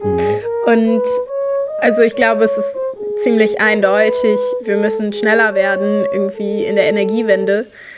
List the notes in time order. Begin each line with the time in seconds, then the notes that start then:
0.00 G#4
0.42 A#4
0.85 B4
1.26 C#5
1.67 D#5
2.11 C#5
2.73 C5
2.96 G#4
3.61 A#4
3.79 B4
4.63 A4
5.09 G#4
5.48 C#5
6.34 A4